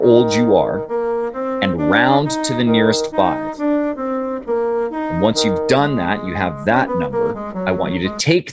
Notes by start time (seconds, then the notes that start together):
0.01 D#3
0.87 A#3
1.32 C4
1.77 D4
2.24 D#4
2.64 D#3
3.12 D#4
3.57 D4
3.96 C4
4.46 A#3
4.90 D#4
5.33 D#3
5.78 G#3
6.69 C#4
6.86 B3
7.11 A#3
7.34 G#3
7.53 F#3
8.03 G#3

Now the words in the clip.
old you are, and round to the nearest five. And once you've done that, you have that number. I want you to take